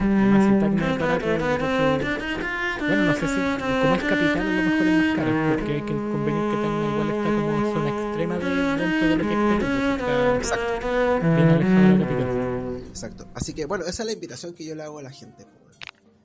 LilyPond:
\new Staff \with { instrumentName = "cello" } { \time 4/4 \tempo 4 = 150 g2 c'8 b8 a8 b8 | c'4 d'8 dis'8 f'4 d'4 | cis'4 c'4 d'4 dis'4~ | dis'4 dis4 gis2~ |
gis1~ | gis4 cis'4 dis'4 gis4 | cis'4 b4 ais4 b4 | e4 fis4 b,2 | }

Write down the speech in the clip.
de más, si Tacna es barato, yo cacho. Bueno, no sé si, como es capital, a lo mejor es más caro, porque hay que convenir que Tacna igual está como zona extrema de dentro de lo que es Perú, pues está Exacto, bien alejado de la capital. exacto. Así que bueno, esa es la invitación que yo le hago a la gente.